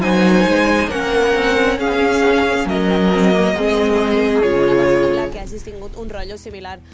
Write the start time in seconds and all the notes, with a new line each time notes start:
0.00 F#3 D#4 C5 G#5
0.47 G#3
0.87 A#3 C#4 A#4 F#5
1.34 C4
1.78 C#4 G#4 F5
2.65 F#3 A#4 D#5
3.12 C4
3.32 A#3
3.53 G#3 C4 G#4
4.42 C#3 F4 C#5